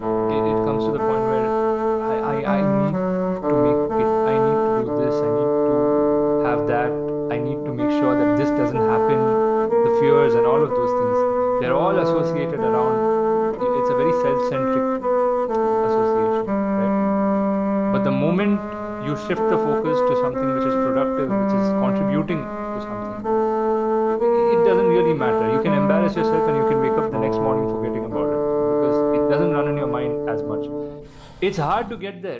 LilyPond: \new Staff \with { instrumentName = "bassoon" } { \time 4/4 \tempo 4 = 62 a,4 a4. g8 fis8 d8 | a4 d2. | d'4 a4 ais4 b4 | e4 a4 b4 c'8 b8 |
a4 g2 gis4 | a8 b8 c'4 g4 gis4 | a4 ais4 a8 g8 a4 | a,4 d2. | }